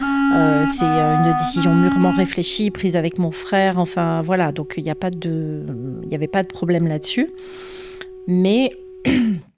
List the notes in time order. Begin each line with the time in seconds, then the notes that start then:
0.00 C#4
0.76 B3
1.52 C#4
2.28 F#4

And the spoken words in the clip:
euh, c'est une décision mûrement réfléchie, prise avec mon frère. Enfin voilà, donc il n'y a pas de, il avait pas de problème là-dessus. Mais